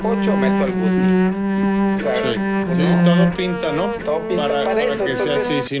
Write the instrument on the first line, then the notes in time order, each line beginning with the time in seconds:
cello
0.00 G3
0.67 F#3
1.32 G3
2.02 A3
2.36 G3
2.66 F3
3.33 A#3
4.02 A3
4.99 B3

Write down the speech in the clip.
Pocho o meto al Guti. O sea, Sí, uno- sí, todo pinta, ¿no? Todo pinta para eso, que sea así, si